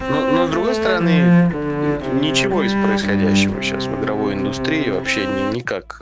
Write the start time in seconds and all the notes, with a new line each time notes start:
0.00 C4
0.49 A3
0.99 F3
1.52 D3
2.00 C3
2.52 G3
3.01 G2
3.54 C3
5.04 C4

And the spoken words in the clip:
Но, но с другой стороны, ничего из происходящего сейчас в игровой индустрии вообще ни, никак